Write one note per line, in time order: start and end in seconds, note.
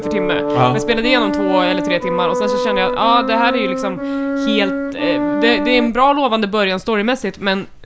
0.00 0.98 D3
1.01 1.99 D4
1.99 2.98 B3
2.99 3.94 C4
3.94 4.93 C#4
4.97 5.89 D4